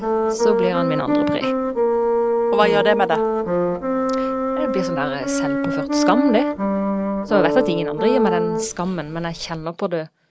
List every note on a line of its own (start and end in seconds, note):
0.00 0.34 A3
0.37 0.71 A#3
0.71 1.05 C4
1.05 1.39 D4
1.39 1.74 C4
1.74 3.10 A#3
3.10 3.44 A3
3.45 3.79 F3
3.80 5.18 C4
5.18 5.87 C#4
5.87 6.56 D4
6.57 7.26 G3
7.27 7.96 D3
7.96 8.65 A3